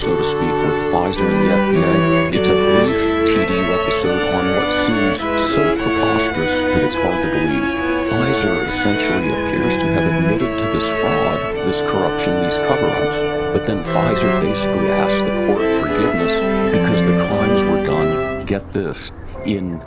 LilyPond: <<
  \new Staff \with { instrumentName = "violin" } { \time 4/4 \tempo 4 = 104 a'2 b'4 cis''4 | d''4 e''2 fis''4~ | fis''4 e''4 fis''2 | gis''2 fis''2 |
gis''2 e''2 | fis''1 | e''4 d''2 e''4~ | e''4 d''2 e''4 | }
  \new Staff \with { instrumentName = "violin" } { \time 4/4 fis'2 g'2 | a'2 cis''4 d''4~ | d''8 cis''8 b'8 gis'8 cis''4 b'4~ | b'4 cis''2 b'4~ |
b'2 cis''2 | d''1 | c''4 b'2 a'8 gis'8 | a'2 g'2 | }
  \new Staff \with { instrumentName = "viola" } { \time 4/4 d'2. e'4 | fis'4 e'4 a'2 | d'4 e'2 dis'4 | e'2. dis'4 |
e'2. a'4~ | a'1 | g'2~ g'8 f'8 e'8 d'8 | c'2 b4 g4 | }
  \new Staff \with { instrumentName = "cello" } { \time 4/4 d2 g4 e4 | fis8 g8 a2 d'8 cis'8 | b8 a8 gis8 cis'8 a4 b4 | e'8 dis'8 cis'8 b8 a4 b8 a8 |
gis8 fis8 e4 a2 | d1 | e8 fis8 g2 c'8 b8 | a8 g8 f4 g4 c4 | }
>>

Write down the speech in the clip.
so to speak, with Pfizer and the FDA. It's a brief TDU episode on what seems so preposterous that it's hard to believe. Pfizer essentially appears to have admitted to this fraud, this corruption, these cover ups, but then Pfizer basically asked the court forgiveness because the crimes were done, get this, in